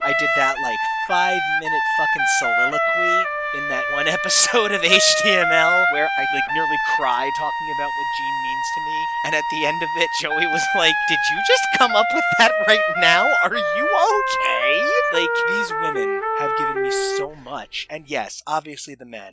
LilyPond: \new Staff \with { instrumentName = "trumpet" } { \time 4/4 \tempo 4 = 111 e''4 a''4 g''4 a''4 | g''8 f''8 e''4 d''2~ | d''4 dis''4 f''4 g''4 | a''4 ais''2.~ |
ais''2. g''4 | gis''4 g''4 f''4 dis''4 | f''4 d''4 c''4 d''4 | ais'4 a'8 g'8 a'4 g'4 | }